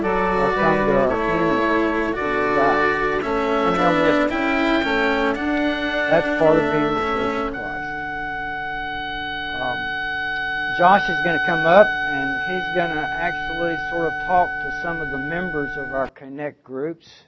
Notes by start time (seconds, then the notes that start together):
0.00 F#3 F#4 A4 D5
0.55 G3 B4
1.07 A3 E4 A4 C#5
2.13 D3 F#4 D5
3.21 A3 C#4 E5
3.76 B3 D4
4.29 C#4 E4 G5
4.83 A3 C#4
5.35 D4 F#5
6.44 A3 E5
7.01 C#4
7.51 D3 D4 F#5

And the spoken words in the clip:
they'll come to our funerals when we die, and they'll miss us. That's part of being the church of Christ. Um, Josh is going to come up and he's going to actually sort of talk to some of the members of our Connect groups